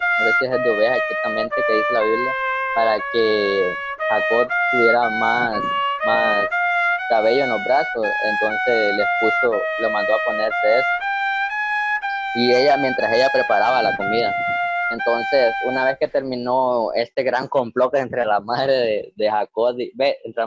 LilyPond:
\new Staff \with { instrumentName = "trumpet" } { \time 4/4 \tempo 4 = 120 f''4 dis''2 d''4 | c''2 cis''2 | dis''4 f''4 fis''4 cis''4 | dis''4 f''4 fis''2 |
gis''4 fis''4 f''4 dis''4~ | dis''4 f''4 g''4 gis''4 | g''2 gis''4 g''4 | f''2 g''2 | }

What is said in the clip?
no sé si es de oveja exactamente que dice la Biblia, para que Jacob tuviera más, más cabello en los brazos, entonces les puso, le mandó a ponerse eso. Y ella, mientras ella preparaba la comida. Entonces, una vez que terminó este gran complot entre la madre de, Jacob, entre la